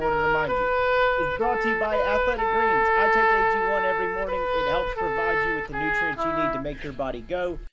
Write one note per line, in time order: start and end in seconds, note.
0.00 0.47 A#4
0.47 1.40 B4
1.40 1.87 A4
1.91 2.36 B4
2.36 4.27 A4
4.27 4.96 B4
4.96 5.67 A4
5.72 6.16 G#4
6.16 6.64 E4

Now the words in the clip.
want to remind you is brought to you by Athletic Greens. I take AG1 every morning. It helps provide you with the nutrients you need to make your body go.